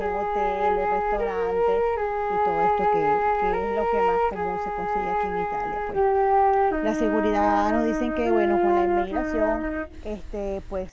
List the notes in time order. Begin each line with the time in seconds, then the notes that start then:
0.00 G#4
1.18 A#4
1.97 G#4
3.52 A#4
4.34 G#4
5.93 G4
6.71 D#4
8.25 F4
9.10 D#4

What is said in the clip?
en hoteles, restaurantes y todo esto que, es lo que más común se consigue aquí en Italia, pues. La seguridad nos dicen que, bueno, con la inmigración, este, pues